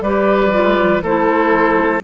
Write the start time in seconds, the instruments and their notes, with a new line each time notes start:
0.00 bassoon G3, clarinet G4, oboe B4, flute D5
0.51 clarinet F4
1.02 bassoon A3, clarinet E4, oboe A4, flute C5